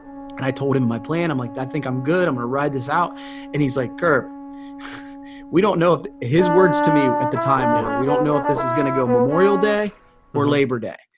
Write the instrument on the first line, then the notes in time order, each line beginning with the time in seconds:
trombone
0.00 C#4
6.38 D4
7.34 E4
7.59 D4
7.85 C#4
8.05 B3
8.32 C#4
8.43 D4
8.57 E4
9.06 B3
9.29 C#4